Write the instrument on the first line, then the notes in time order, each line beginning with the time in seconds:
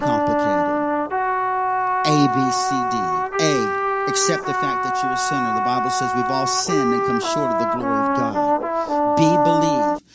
trombone
0.00 D4
1.10 F#4
3.31 G4
4.43 F#4
6.68 G4
7.23 E4
7.79 C#4
8.32 D4
8.61 E4
8.87 D4